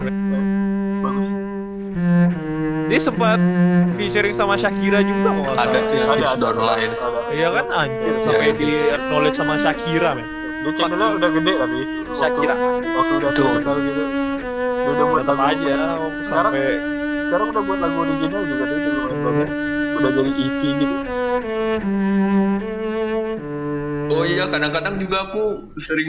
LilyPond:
\new Staff \with { instrumentName = "cello" } { \time 4/4 \tempo 4 = 77 g2~ g8 f8 dis4 | f4 ais,4 g4 a4 | ais2 a4 ais8 c'8 | d'8 ais8 dis'2~ dis'8 b8~ |
b8 e'8 d'8 cis'4 b4 cis'8~ | cis'8 d'2 cis'4 d'8~ | d'8 d8 d'4 cis'4 b8 a8 | g4 a4 d2 | }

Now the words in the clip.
men. bagus. dia sempat featuring sama Shakira juga kok nggak ada salah tuh yang Ada, ada, down ada, ada. Iya kan anjir Iya, sampai iya. di acknowledge sama Shakira men. Dia channelnya udah gede tapi waktu, Shakira waktu udah Betul. terkenal gitu. Dia udah buat tetap lagu aja Sekarang- sampai sekarang udah buat lagu original juga dia udah lumayan banyak. Udah jadi EP gitu. Oh iya, kadang-kadang juga aku sering